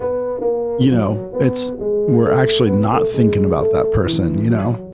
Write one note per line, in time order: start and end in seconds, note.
0.00 0.40 B3
0.40 0.85 A#3
0.90 1.32 F#3
1.32 1.77 B3
1.79 2.23 G#3
2.23 2.66 A3
2.66 2.88 B3
2.92 3.12 A3
3.12 3.57 G#3
3.58 4.03 A3
4.03 4.48 E3
4.48 4.92 F#3